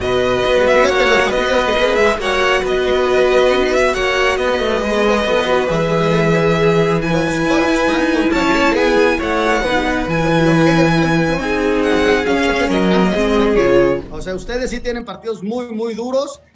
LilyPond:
<<
  \new Staff \with { instrumentName = "violin" } { \time 4/4 \tempo 4 = 137 dis''4. e''8 fis''4 dis''4~ | dis''8 e''8 fis''4 dis''2~ | dis''8 e''8 fis''4 dis''2~ | dis''4 e''2. |
gis''2. a''4 | gis''4 fis''2 gis''4~ | gis''2. fis''4 | f''4 dis''2 cis''4 | }
  \new Staff \with { instrumentName = "violin" } { \time 4/4 b'2 cis''4 b'4~ | b'4 cis''4 b'2~ | b'4 cis''4 b'2~ | b'2. gis'4 |
b'2. cis''4 | gis'4 cis''4 b'2~ | b'2 gis'2~ | gis'4 ais'4 gis'2 | }
  \new Staff \with { instrumentName = "viola" } { \time 4/4 fis'1 | gis'4 fis'2.~ | fis'2. gis'4 | a'8 fis'8 gis'2. |
e'1~ | e'2 dis'4 e'4~ | e'2 dis'2 | cis'4. c'16 ais16 c'4 f'4 | }
  \new Staff \with { instrumentName = "cello" } { \time 4/4 b,4 b4 ais4 b4 | ais8 gis8 ais4 b2~ | b4 ais4 b8 a8 gis4 | b4 e2.~ |
e4 e'4 dis'4 cis'4 | b4 a4 b4 e4~ | e2 c'2 | cis'4 fis4 gis4 cis4 | }
>>